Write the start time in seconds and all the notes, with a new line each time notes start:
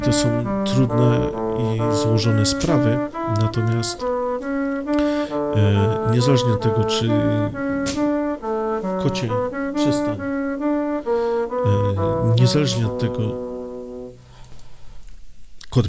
0.00 D4
0.43 G3
0.87 D3
1.31 A2
1.77 D3
2.21 C#4
2.65 D4
3.12 E4
3.53 F4
3.98 B3
4.39 C#4
4.85 D4
5.28 D3
5.73 A3
6.17 B3
6.58 A3
7.06 D4
7.52 C#4
7.94 D4
8.41 A3
8.81 F#3
9.27 B3
9.51 C#4
9.72 D4
10.17 C#4
10.58 D4
11.04 A#3
11.48 B3
11.95 E3
12.37 F#3
12.80 B2